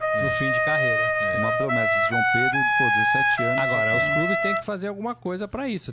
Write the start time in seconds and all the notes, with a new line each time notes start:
0.00 D#5
1.68 E5
2.11 F#5
2.52 G#5
3.37 E5